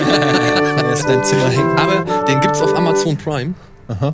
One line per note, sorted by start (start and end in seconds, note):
0.00 0.53 D4
0.00 1.02 F#4
0.00 1.04 A4
0.00 1.01 D5
0.53 1.04 D3
1.01 1.40 G3
1.01 1.53 D4
1.01 2.06 G4
1.01 1.52 B4
1.40 1.53 F3
1.54 2.05 E3
1.54 2.05 E4
1.54 2.07 C5
2.05 2.30 F#3
2.05 3.08 D4
2.05 2.83 A4
2.05 2.58 A4
2.32 2.57 D3
2.58 3.12 G3
2.58 3.10 B4
2.83 3.09 G4